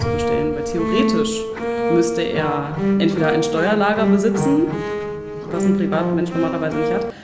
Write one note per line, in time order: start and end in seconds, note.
0.00 0.78 A#3
0.78 1.56 A3
1.58 2.36 A#3
2.36 2.76 D#3
2.77 3.16 G3
3.17 3.55 A#3
3.55 3.95 G#3
3.97 4.36 G3
4.37 4.70 D#3
4.70 5.49 G#3
5.54 5.93 G3
5.93 6.30 F3
6.30 6.70 C4
6.71 7.10 A#3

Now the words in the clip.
zu bestellen, weil theoretisch müsste er entweder ein Steuerlager besitzen, was ein Privatmensch normalerweise nicht hat.